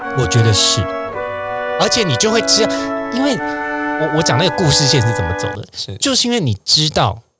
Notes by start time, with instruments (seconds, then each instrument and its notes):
0.00 double bass A#3, trombone C#4, trumpet C#5, clarinet F#5
0.56 clarinet E5
1.12 double bass B3, trombone F#4, trumpet B4, clarinet D5
2.22 double bass C#4, trombone E4, clarinet E5
2.78 trumpet A4
3.34 trombone D4, double bass D4, clarinet F#5
4.46 double bass B3, trumpet B4, clarinet G#5